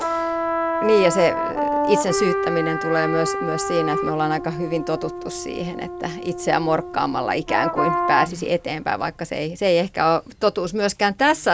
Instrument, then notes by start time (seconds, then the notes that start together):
trombone
0.00 E4
1.55 D4
2.07 G4
4.14 F4
7.47 E4
7.76 F4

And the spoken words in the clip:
Niin ja se itsen syyttäminen tulee myös, myös siinä, että me ollaan aika hyvin totuttu siihen, että itseä morkkaamalla ikään kuin pääsisi eteenpäin, vaikka se ei, se ei ehkä ole totuus myöskään tässä